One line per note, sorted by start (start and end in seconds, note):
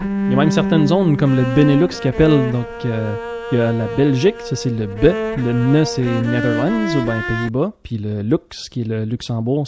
0.00 1.25 G3
1.25 1.89 C4
1.91 2.12 A#3
2.12 2.54 A3
2.54 4.96 A#3
4.96 5.39 A3
5.39 6.02 A#3
6.04 6.24 C4
6.24 6.66 D4
6.66 7.07 E4
7.07 7.49 F4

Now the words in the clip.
Il y a même certaines zones comme le Benelux qui appelle, donc euh, il y a la Belgique, ça c'est le B, le N c'est Netherlands ou bien Pays-Bas, puis le Lux qui est le Luxembourg.